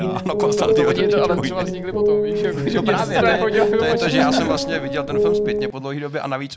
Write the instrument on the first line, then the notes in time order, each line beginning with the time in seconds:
tuba
0.00 F#3
0.32 G#3
0.63 A3
0.97 G#3
1.26 F#3
1.92 G#3
2.53 C#3
3.19 F#3
3.48 G#3
3.80 A#3
4.10 C4
4.45 C#4
5.10 G#3